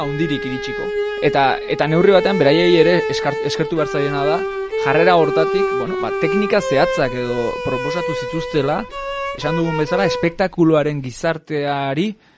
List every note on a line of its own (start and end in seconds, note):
0.00 1.85 G#4
1.85 3.73 A4
3.76 4.70 G4
4.70 5.17 A4
5.17 5.87 G4
5.87 6.07 F#4
6.07 6.54 G4
6.58 7.02 C5
7.02 8.90 B4
8.90 9.37 C#5
9.40 9.63 B4
9.63 9.86 A#4
9.86 10.33 B4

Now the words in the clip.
handirik iritsiko. Eta, eta neurri batean, beraiei ere eskertu behar da, jarrera hortatik, bueno, ba, teknika zehatzak edo proposatu zituztela, esan dugun bezala, espektakuluaren gizarteari